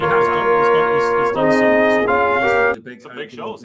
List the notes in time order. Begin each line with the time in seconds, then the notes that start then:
0.00 A#3 F4 A#4 C#5
1.34 C4 D#4 G#4
1.40 D#5
2.06 C#4 F4 F5
2.42 G4 A#4